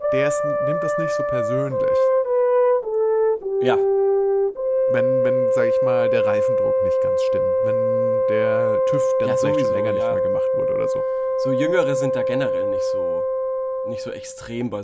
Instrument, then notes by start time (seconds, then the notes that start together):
horn
0.00 D5
1.70 C5
2.24 B4
2.83 A4
3.41 G4
4.55 C5